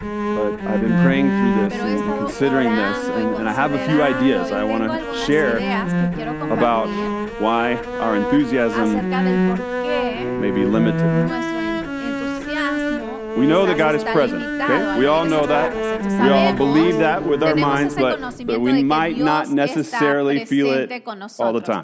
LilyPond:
\new Staff \with { instrumentName = "cello" } { \time 4/4 \tempo 4 = 105 gis4 g8 f8 g4 gis4 | ais4 b4 c'2~ | c'8. ais8 gis8 g8 f8 dis4 gis16~ | gis8. ais4 b4 ais4 fis16~ |
fis8. b4 b,4 e4 e'16~ | e'8. cis'4 d'4 a4~ a16~ | a4 d'4. cis'8 b8 a8 | g4 a4 d2 | }